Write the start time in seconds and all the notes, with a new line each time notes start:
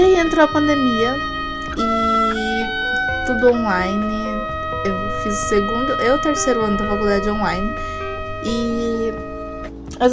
0.00 D#5
1.76 E5
2.34 F#5
3.52 D#5